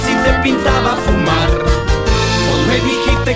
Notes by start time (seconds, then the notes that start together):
0.01 F3 C4 A4 F5
0.46 G3 G4 A#4 D#5
0.91 A3 F4 C5
1.37 A#3 A#4 D5
1.85 D#3 G4 C5
2.32 F3 F4 A4
2.78 A#3 A#4 C#5